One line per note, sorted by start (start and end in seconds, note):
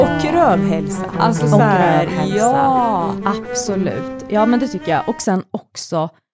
0.01 0.46 D4
0.47 0.93 G3
0.94 1.14 F#3
1.14 1.37 E3
1.37 1.82 D3
1.82 2.05 D4
2.09 2.29 C4
2.29 2.75 B3
2.78 2.98 C4
2.98 3.21 G3
3.21 3.44 A3
3.44 3.67 B3
3.69 3.89 G3
3.89 4.34 C4
4.34 4.80 D4
4.80 5.24 D#4